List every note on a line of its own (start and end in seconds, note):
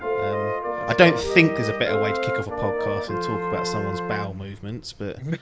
0.00 0.63 A3
0.00 1.24 F4
0.00 0.61 C5
0.00 0.31 F5
0.31 0.62 D#5
0.61 1.22 A#3
0.61 1.83 A#4
0.61 1.24 D5
1.22 1.83 G3
1.22 1.85 G4
1.22 1.85 D#5
1.83 2.47 A3
1.83 2.47 C4
1.83 2.44 C5
1.83 2.46 F5
2.47 3.08 A#3
2.47 2.75 D4
2.47 3.07 A#4
2.47 3.09 D5
2.75 3.06 D#4
3.07 4.30 F3
3.07 4.29 F4
3.07 4.30 A4
3.07 4.32 C5